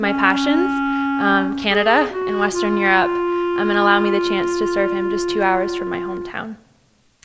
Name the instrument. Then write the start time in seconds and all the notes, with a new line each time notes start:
clarinet
0.00 C#4
1.66 G#4
2.10 F#4
2.51 F4